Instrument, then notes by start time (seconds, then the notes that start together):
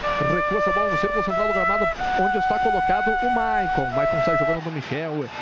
flute
0.02 D5
1.29 E5
1.97 F#5
3.91 E5